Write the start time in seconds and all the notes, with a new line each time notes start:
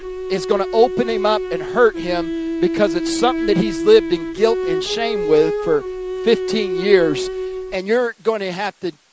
0.00 F#4
1.93 E4
4.35 F#4
4.84 G#4
5.79 F#4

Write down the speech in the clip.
is going to open him up and hurt him because it's something that he's lived in guilt and shame with for 15 years. And you're going to have to